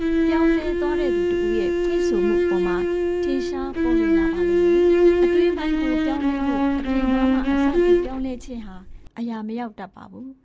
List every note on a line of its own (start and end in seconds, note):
0.00 0.62 E4
0.63 3.72 F4
3.75 4.35 E4
4.35 5.57 F4
5.57 6.19 D#4
6.21 6.83 C#4
6.84 7.44 C4
7.44 7.73 C#4
7.73 8.04 F4